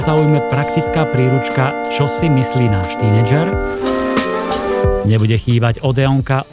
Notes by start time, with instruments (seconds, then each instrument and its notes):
0.00 tuba A#3, trombone D4, horn A#4, trumpet F5
2.95 tuba B3, horn G4
3.81 tuba C4, trombone C4, trumpet D#5
4.22 tuba F#3, horn A4
4.44 trumpet D5
4.62 tuba G3, trombone B3, horn G4